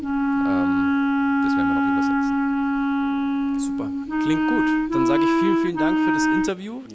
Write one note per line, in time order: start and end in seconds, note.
0.00 4.05 C#4
4.07 4.88 D#4
4.88 5.69 E4
5.73 6.49 D#4